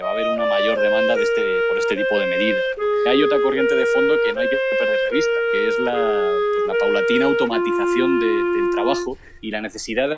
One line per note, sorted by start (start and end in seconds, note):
0.00 0.37 D#5
0.37 0.76 D5
0.76 1.15 C5
1.15 1.94 A#4
1.95 2.74 C5
2.77 3.55 G#4
3.55 4.34 A#4
4.35 5.11 C5
5.11 5.90 A#4
5.92 6.70 G#4
6.70 7.49 A#4
7.50 9.08 F4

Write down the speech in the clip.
va a haber una mayor demanda de este, por este tipo de medidas. Hay otra corriente de fondo que no hay que perder de vista, que es la, pues, la paulatina automatización del trabajo y la necesidad de